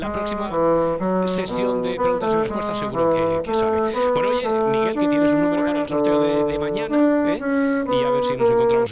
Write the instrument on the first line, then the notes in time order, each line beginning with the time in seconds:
bassoon
0.02 G#3
0.49 E3
0.99 F#3
1.46 B2
1.96 B3
2.20 A3
2.49 G#3
2.92 E3
3.46 A3
3.93 B3
4.43 A3
4.94 D4
5.88 D3
6.88 D4
7.39 C#4
7.85 B3
8.38 A#3